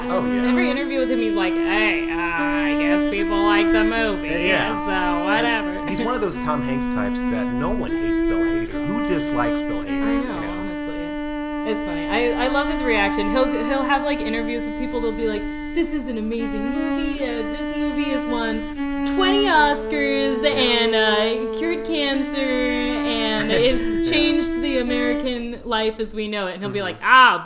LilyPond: \new Staff \with { instrumentName = "viola" } { \time 4/4 \tempo 4 = 76 b4 e'2 d'4 | e'4 d'2. | b2 e'4 d'4~ | d'8 cis'8 d'2.~ |
d'1~ | d'8. cis'4 d'2 cis'16~ | cis'8. a2.~ a16 | d'2 e'4. d'8 | }